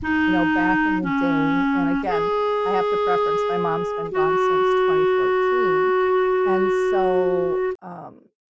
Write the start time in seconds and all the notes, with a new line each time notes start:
0.02 D#4
1.02 C#4
2.07 G#4
4.11 F#4